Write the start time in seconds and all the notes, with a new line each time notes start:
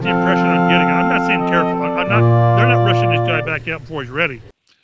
0.00 F3 C4 A4 F5
1.38 D#5
1.78 D5
2.07 A#2 A#3 F4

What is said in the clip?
the impression I'm getting. I'm not saying careful. I'm, I'm not. They're not rushing this guy back out before he's ready.